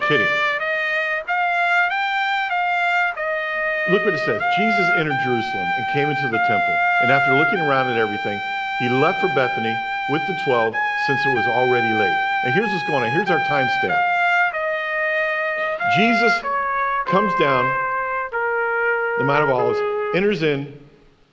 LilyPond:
\new Staff \with { instrumentName = "trumpet" } { \time 4/4 \tempo 4 = 95 d''4 dis''4 f''4 g''4 | f''4 dis''2 f''4 | g''2 f''2 | g''1~ |
g''4 gis''4 g''2 | gis''4 g''4 f''4 dis''4~ | dis''4 f''4 cis''4 c''4~ | c''4 ais'2 gis'4 | }